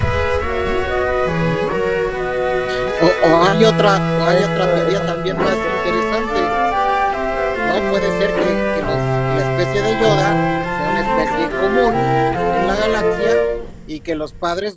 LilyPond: <<
  \new Staff \with { instrumentName = "flute" } { \time 4/4 \tempo 4 = 141 e''2 dis''4 cis''4~ | cis''4 dis''2. | e''1~ | e''2~ e''8. f''4 g''16~ |
g''8. e''4 f''8 e''8 d''4~ d''16~ | d''8. e''2~ e''16 g''4~ | g''4 a''2 e''8 f''8 | g''4 f''4 dis''4 d''4 | }
  \new Staff \with { instrumentName = "viola" } { \time 4/4 b'4 cis''4. b'4. | ais'4 b'2.~ | b'1~ | b'8. cis''2 d''4~ d''16~ |
d''8. c''2. b'16~ | b'8. c''2.~ c''16~ | c''2. g'4 | ais'4 a'8 ais'8 c''8 a'8 ais'4 | }
  \new Staff \with { instrumentName = "cello" } { \time 4/4 gis'4 fis'2 gis'4 | fis'2~ fis'8. gis'16 a'8 fis'8 | gis'1~ | gis'8. a'2. g'16~ |
g'4.~ g'16 f'8 g'8 a'4 g'16~ | g'2. e'4~ | e'4 f'4 c'8 d'8 f'4 | e'4 c'4 f'2 | }
  \new Staff \with { instrumentName = "double bass" } { \time 4/4 gis4 ais4 b4 e4 | fis4 b2. | e1~ | e8. a8 b8 a4 d'8 c'8 b16~ |
b8. c'8 b8 a8 g8 f4 g16~ | g8. c2~ c8. d8 | e4 f8 g8 a8 ais8 c'4 | c4 f8 g8 a8 f8 ais4 | }
>>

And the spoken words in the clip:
¿Mm? ¿Mm? ¿Mm? O, o hay otra, o hay Eso- otra teoría también más interesante. No puede ser que, que los, la especie de Yoda sea una especie común en la galaxia y que los padres